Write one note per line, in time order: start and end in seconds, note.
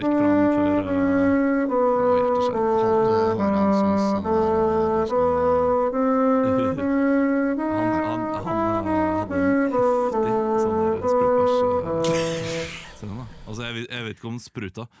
0.00 0.84 D4
0.84 1.68 C#4
1.68 2.52 B3
2.52 3.36 A3
3.36 4.21 G3
4.23 5.07 A3
5.08 5.91 B3
5.91 6.75 C4
6.75 7.56 C#4
7.56 8.41 D#4
8.45 8.83 E4
8.83 9.25 D#4
9.28 9.70 C#4
9.70 10.11 B3
10.11 10.95 A3
11.01 11.82 B3
11.82 12.66 E3